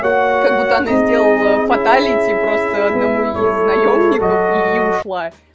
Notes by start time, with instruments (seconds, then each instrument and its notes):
0.00 tuba A#3, trombone F#4, horn C#5, trumpet F#5
0.85 tuba C4, trombone D#4, horn G#4, trumpet D#5
1.68 tuba C#4, trombone E4, trumpet E5
2.93 tuba B3
3.34 tuba A3, horn A4, trumpet C#5
3.78 tuba G#3
4.20 tuba F#3, trombone F#4, trumpet D#5